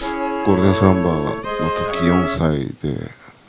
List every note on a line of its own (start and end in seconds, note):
0.00 0.46 C#4
0.00 1.44 E4
0.00 0.48 G#4
0.00 1.43 C#5
0.46 1.42 A3
0.46 1.43 C#5
1.43 1.92 G#3
1.43 2.38 G#4
1.43 1.88 C5
1.43 1.91 D#5
1.88 2.38 C#4
1.88 2.36 C#5
1.88 2.38 E5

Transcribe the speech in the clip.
ゴールデンスランバーの時4歳で